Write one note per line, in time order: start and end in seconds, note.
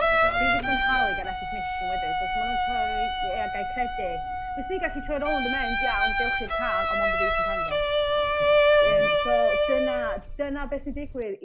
0.00 0.31 E5
0.31 0.62 F5
0.62 1.23 G5
1.23 5.24 F#5
5.24 6.48 G5
6.49 7.70 E5
7.70 10.18 D5